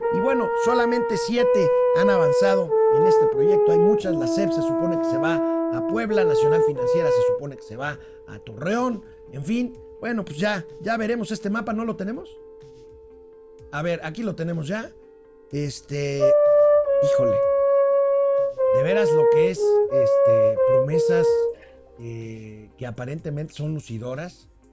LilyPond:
\new Staff \with { instrumentName = "horn" } { \time 4/4 \tempo 4 = 89 ais'2 b'2 | a'4 gis'4 e'2~ | e'4 a'4 b'4 a'4~ | a'1~ |
a'1~ | a'1 | d''4 cis''2~ cis''8 c''8 | ais'4 gis'8 cis''4 c''8 ais'4 | }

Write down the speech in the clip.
Y bueno, solamente siete han avanzado en este proyecto. Hay muchas. La SEP se supone que se va a Puebla, Nacional Financiera se supone que se va a Torreón. En fin, bueno, pues ya, ya veremos este mapa. ¿No lo tenemos? A ver, aquí lo tenemos ya. Este, híjole. De veras lo que es este, promesas eh, que aparentemente son lucidoras.